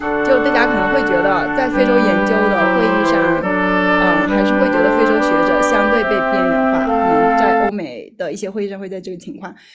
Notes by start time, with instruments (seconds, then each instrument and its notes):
0.00 bassoon D3, clarinet D4, oboe F#4, flute A4
1.71 bassoon G3, oboe G4, flute B4
2.54 bassoon F#3, clarinet E4, flute C5
3.00 bassoon E3
3.41 bassoon F#3, clarinet D4, oboe A4, flute D5
4.26 bassoon G3, oboe G4, flute B4
4.71 bassoon A3, flute C5
5.14 bassoon B3, flute D5
5.98 clarinet C4, bassoon C4, flute E5
6.84 bassoon A3, oboe A4, flute F5